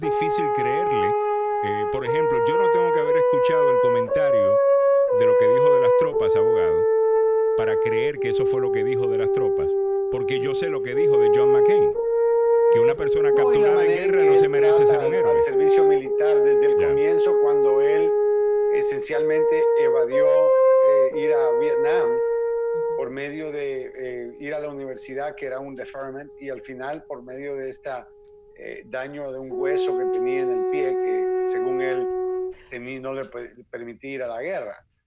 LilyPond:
\new Staff \with { instrumentName = "horn" } { \time 4/4 \tempo 4 = 59 gis'2 ais'4 b'4 | cis''4 b'4 a'2 | g'2~ g'8. gis'4 ais'16~ | ais'8. gis'4 g'8 gis'8 ais'8 g'8 gis'16~ |
gis'2~ gis'8. ais'4 c''16~ | c''8. ais'2 gis'4~ gis'16~ | gis'1~ | gis'4 fis'2. | }